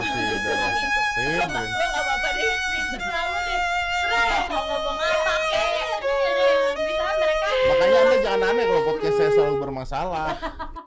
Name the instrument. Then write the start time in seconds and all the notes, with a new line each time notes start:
violin
0.00 G#5
1.48 F#5
2.98 F5
4.50 D#5
6.01 C#5
6.75 D#5
7.50 C5
8.25 A#4
8.99 G#4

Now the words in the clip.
Itu sih Itu udah. lagi ikut. Rin, Lo Rin. lo gak apa-apa deh, Rin, terserah lo deh. Serah mau ngomong apa ya kek. deh, ya deh, ya deh. misalnya mereka Makanya Anda jangan aneh kalau podcast saya selalu bermasalah.